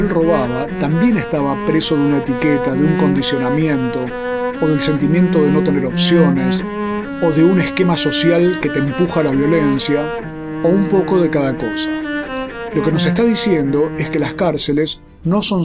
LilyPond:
\new Staff \with { instrumentName = "cello" } { \time 4/4 \tempo 4 = 132 fis8 gis8 ais8 fis8 b8 ais8 gis4 | ais4 b4 fis4 b4 | ais4 b4 cis'4 fis4~ | fis4 f4 fis8 gis4 cis'8~ |
cis'4. d'4 dis'8 d'8 c'8 | ais8 gis4 ais4 dis4.~ | dis4. dis'4 d'8 c'8 ais8 | gis8 f8 ais4 dis2 | }